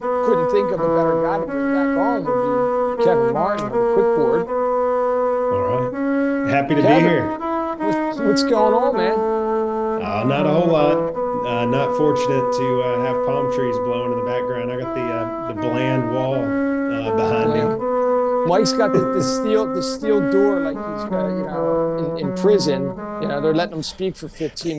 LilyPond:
\new Staff \with { instrumentName = "bassoon" } { \time 4/4 \tempo 4 = 81 b4 e4 cis'4 b4 | ais8 gis8 ais4 b2 | cis'4 dis'4 e'8 dis'8 cis'8 b8 | a4. gis8 fis8 e8 b4~ |
b1 | e'4 dis'4 cis'4 a4 | b4 c'2 cis'4 | gis8 fis8 e4 fis4 gis4 | }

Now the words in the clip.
couldn't think of a better guy to bring back on would be kevin martin of the quick board All right. Happy to Kevin. be here. what, what's going on man Uh, not a whole lot. Uh, not fortunate to uh, have palm trees blowing in the background. I got the uh, the bland wall uh, behind me. Mike's got the, the steel the steel door like he's got you know in, in prison. You know they're letting him speak for 15